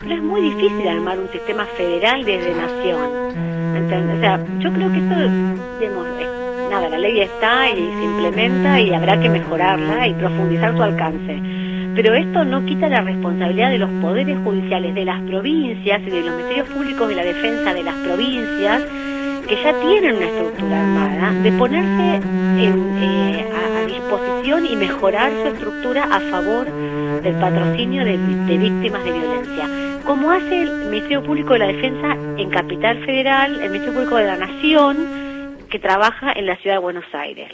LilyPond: \new Staff \with { instrumentName = "cello" } { \time 4/4 \tempo 4 = 54 gis4 ais4 b4 e4 | fis4 b4. ais8 gis8 fis8 | e8 dis8 e4 fis2~ | fis2~ fis8 b8 cis'8 d'8 |
cis'8 d'8 cis'8 b8 a8 g8 fis8 g8 | fis8 g8 a8 b8 cis'8 a8 d'4 | d8 e8 fis4 b8 cis'8 d'4 | d2 d'4 cis'4 | }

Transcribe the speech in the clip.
Pero es muy difícil armar un sistema federal desde Claro, Nación. claro. O sea, yo creo que esto, digamos, es- nada, la ley está y se implementa y habrá que mejorarla y profundizar su alcance. Pero esto no quita la responsabilidad de los poderes judiciales de las provincias y de los ministerios públicos de la defensa de las provincias que ya tienen una estructura armada, de ponerse en, eh, a, a disposición y mejorar su estructura a favor del patrocinio de, de víctimas de violencia. Como hace el Ministerio Público de la Defensa en Capital Federal, el Ministerio Público de la Nación, que trabaja en la Ciudad de Buenos Aires.